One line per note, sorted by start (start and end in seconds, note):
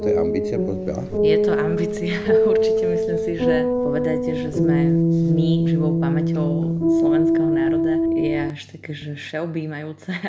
0.00 0.55 G#3
0.55 1.11 F#3
1.12 2.25 G#3
2.25 3.39 A3
3.39 4.52 B3
4.55 6.80 E3
6.80 8.50 E4